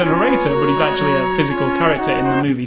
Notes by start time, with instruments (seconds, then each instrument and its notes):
0.00 bassoon C#4, clarinet F4, oboe C#5, flute G#5
0.26 bassoon B3
0.47 bassoon A#3, clarinet F#4, flute A#5
0.75 bassoon G#3
0.97 bassoon F#3
1.47 bassoon C#4, clarinet F4, flute G#5
1.93 bassoon D#4, clarinet F#4, flute F#5
2.23 oboe C5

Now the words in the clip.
a narrator, but he's actually a physical character in the movie